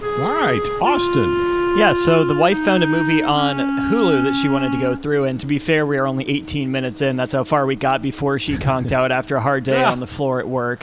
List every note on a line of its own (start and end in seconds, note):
0.00 0.83 G#4
0.83 2.48 F4
2.48 3.32 D#4
3.33 4.98 C#4
4.98 10.39 D#4